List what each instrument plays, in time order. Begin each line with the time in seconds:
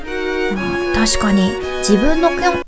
0.00 cello D#4, violin A#4
0.07 viola F#4, violin F#5
0.54 cello C#4, viola F4, violin C#5 G#5
0.84 cello B3
1.07 cello A#3, viola F#4, violin A#5
1.60 cello B3, violin D#5 G#5
2.13 cello C#4, viola F4, violin C#5
2.38 violin B4